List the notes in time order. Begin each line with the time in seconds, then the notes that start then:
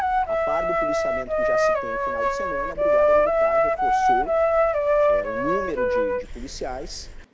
0.00 F#5
0.26 E5
1.27 D#5
1.74 C#5
2.76 D5
3.26 E5
3.76 F#5
4.26 E5
4.73 D5
5.23 C#5
5.75 B4